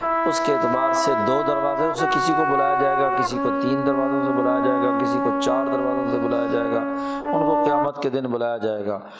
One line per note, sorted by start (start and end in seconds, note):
0.01 1.98 E4
1.98 3.29 F#4
3.30 7.24 C#4
7.24 7.88 D4